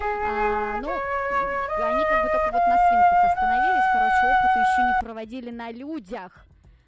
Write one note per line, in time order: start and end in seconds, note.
0.00 0.81 G#4
0.86 1.67 C#5
1.67 2.51 D#5
2.52 3.34 F5
3.34 5.01 F#5